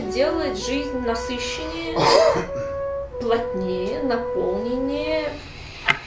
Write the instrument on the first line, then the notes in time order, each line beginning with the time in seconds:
horn
0.01 F#4
0.60 B4
1.84 A#4
2.45 C#5
3.11 B4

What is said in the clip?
делает жизнь насыщеннее, плотнее, наполненнее,